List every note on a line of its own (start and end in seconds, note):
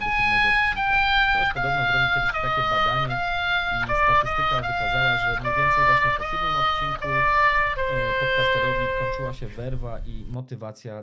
0.00 0.76 G#5
0.76 1.54 G5
1.55 2.33 F5
2.33 3.09 D#5
3.09 3.86 F5
3.87 4.24 D5
4.24 4.62 D#5
4.62 5.39 F5
5.43 6.19 D5
6.19 6.97 D#5
7.01 7.76 D5
7.76 9.32 C5